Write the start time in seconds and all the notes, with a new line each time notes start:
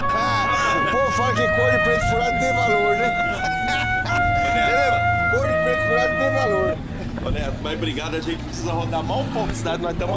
0.00 C#5
1.35 D#5
2.00 F5
3.37 F#5
4.07 F5
5.41 D#5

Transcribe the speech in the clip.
o povo fala que cor de preto furado tem valor, né? Cor de preto furado tem valor. Ô Neto, mas obrigado, a gente precisa rodar mal um pouco a cidade, nós estamos